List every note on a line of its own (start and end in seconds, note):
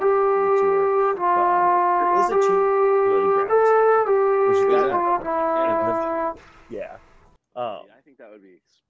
0.00 1.15 G4
1.16 2.31 F4
2.31 3.46 G4
3.48 4.06 A4
4.06 4.91 G4
4.91 5.20 F4
5.20 6.36 E4